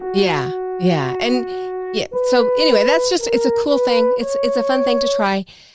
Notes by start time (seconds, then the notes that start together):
0.00 F#4
2.11 B4
3.19 A#4
3.67 B4
4.20 C#5